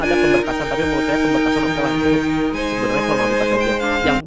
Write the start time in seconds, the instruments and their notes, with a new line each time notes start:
0.00 cello D4, viola F4, violin A#4 G#5
0.41 cello D#4, viola D#4, violin G5
1.67 cello D#3
2.51 cello G#3, violin C5 G#5
3.59 violin G5
3.79 viola D4, violin F5
4.01 viola C4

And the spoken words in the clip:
ada pemberkasan tapi menurut saya pemberkasan oke okay lah itu sebenarnya formalitas saja. Yang